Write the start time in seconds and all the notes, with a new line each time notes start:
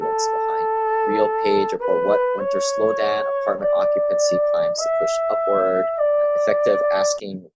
0.00 A4
1.79 B4
2.39 C#5
3.61 D5
4.78 E5
5.98 D5